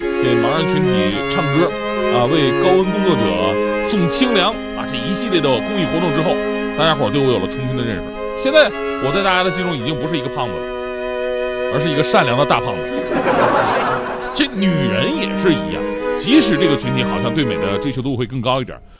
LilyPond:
<<
  \new Staff \with { instrumentName = "violin" } { \time 4/4 \tempo 4 = 107 cis''4. dis''8 f''4 dis''4 | cis''4 dis''4 c''4 cis''4 | dis''1~ | dis''2.~ dis''8 e''8~ |
e''8 fis''4 dis''2~ dis''8~ | dis''1~ | dis''2 cis''4 dis''4 | b'4 cis''4 dis''4 b'4 | }
  \new Staff \with { instrumentName = "violin" } { \time 4/4 gis'4 ais'8 c''8 cis''4 c''4 | gis'4 ais'4 gis'4. g'8 | gis'1~ | gis'2~ gis'8 c''4 cis''8~ |
cis''4. b'2~ b'8~ | b'1~ | b'2 ais'2~ | ais'8 gis'8 g'8 gis'8 ais'4 gis'4 | }
  \new Staff \with { instrumentName = "viola" } { \time 4/4 f'4 fis'4 gis'4. fis'8 | f'4 dis'2 cis'4 | c'1~ | c'2~ c'8 gis'4.~ |
gis'8 fis'2.~ fis'8~ | fis'1~ | fis'2. dis'4~ | dis'4 e'4 dis'2 | }
  \new Staff \with { instrumentName = "cello" } { \time 4/4 cis'4 fis4 cis4 gis4 | cis4 g4 gis4 ais4 | gis1~ | gis2.~ gis8 cis'8~ |
cis'8 ais4 b2~ b8~ | b1~ | b2 fis4 g4 | gis8 b8 ais8 gis8 g4 gis4 | }
>>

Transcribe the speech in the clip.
给盲人群体唱歌啊，为高温工作者送清凉啊，这一系列的公益活动之后，大家伙对我有了重新的认识。现在我在大家的心中已经不是一个胖子了，而是一个善良的大胖子。这女人也是一样，即使这个群体好像对美的追求度会更高一点，